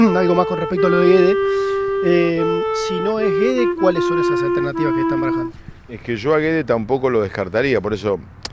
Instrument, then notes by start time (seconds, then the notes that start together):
clarinet
0.00 A4
0.74 G4
2.35 A4
3.18 G4
3.54 F4
3.75 E4
3.93 F4
4.71 E4